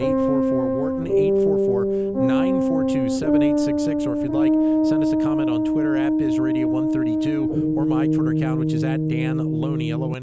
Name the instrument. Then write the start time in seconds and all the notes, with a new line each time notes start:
tuba
0.00 C4
1.08 G3
2.14 C4
3.23 D4
4.28 D#4
7.52 D#3